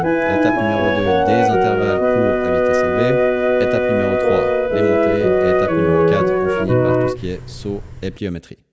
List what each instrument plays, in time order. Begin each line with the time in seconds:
0.00 horn E4, tuba E4, clarinet B4, flute G#5
0.28 tuba D#4
0.54 tuba C#4, clarinet C#5
0.79 tuba B3
1.02 tuba A#3, horn C#4, flute F#5
1.26 clarinet B4
1.50 tuba F#3, horn F#4, clarinet A#4
1.76 flute D#5
1.99 tuba B3, clarinet B4
4.22 tuba A#3
4.70 tuba G#3, horn E4, flute E5
5.19 tuba F#3, horn F#4, flute D#5
5.67 tuba E3, horn G#4, flute C#5
6.19 tuba F#3, horn F#4
6.43 clarinet A#4
6.57 horn E4
6.65 tuba B2, horn D#4, clarinet F#4, flute B4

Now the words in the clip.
Étape numéro 2, des intervalles courts à vitesse élevée. Étape numéro 3, les montées. Et étape numéro 4, on finit par tout ce qui est saut et pliométrie.